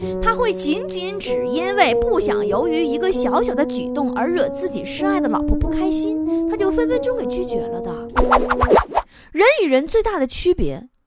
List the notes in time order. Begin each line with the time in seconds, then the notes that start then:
0.00 F#3
1.26 B3
1.89 A#3
2.19 G#3
2.50 A#3
3.12 B3
4.35 C#4
4.98 D4
5.64 D#4
6.26 E4
6.59 D#4
6.91 C#4
7.20 B3
7.48 A#3
8.15 B3